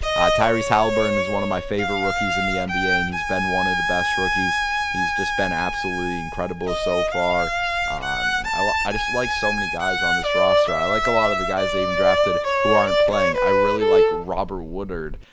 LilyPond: \new Staff \with { instrumentName = "violin" } { \time 4/4 \tempo 4 = 135 dis''4 cis''2. | f''2 g''4 gis''4~ | gis''1~ | gis''2. dis''4 |
f''2 fis''4 a''4 | gis''2 fis''4 d''4 | e''2 d''2 | cis''4 d''8 cis''8 b'4 a'4 | }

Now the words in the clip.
Uh, Tyrese Haliburton is one of my favorite rookies in the NBA, and he's been one of the best rookies. He's just been absolutely incredible so far. Um, I, I just like so many guys on this roster. I like a lot of the guys they even drafted who aren't playing. I really like Robert Woodard.